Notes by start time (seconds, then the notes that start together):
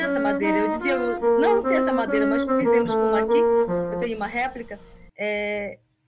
0.00 C#4
0.40 D#4
0.80 F4
1.20 A#3
1.63 C4
2.07 C#4
2.46 C4
2.63 A#3
2.86 A3
3.27 A#3
3.66 F3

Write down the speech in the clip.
essa madeira. Eu dizia, não, não tem essa madeira, mas fizemos com uma aqui. Eu tenho uma réplica. É,